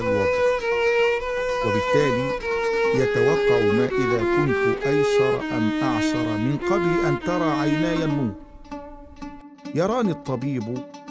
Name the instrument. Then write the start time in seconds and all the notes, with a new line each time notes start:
violin
0.00 B4
0.60 A#4
1.19 B4
2.41 A#4
2.99 G#4
3.89 F#4
4.19 F4
4.47 G4
4.80 G#4
5.39 D#4
6.60 F4
7.20 D#4